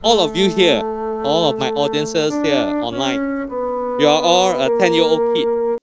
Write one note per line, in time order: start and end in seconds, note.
0.02 2.28 A3
2.28 2.85 D4
2.90 3.48 C#4
3.48 4.63 B3
4.63 5.78 A#3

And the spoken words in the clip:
all of you here, all of my audiences here online, you are all a 10 year old kid.